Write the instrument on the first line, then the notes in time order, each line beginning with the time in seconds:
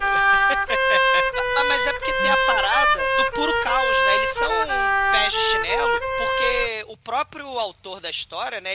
oboe
0.00 G4
0.68 C5
1.32 B4
2.01 C5
2.69 D5
2.97 C5
3.32 A#4
3.67 C5
4.35 A#4
4.48 A4
4.68 G4
5.32 A4
5.67 A#4
6.00 C5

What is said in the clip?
Mas é porque tem a parada do puro caos, né? Eles são pés de chinelo, porque o próprio autor da história, né?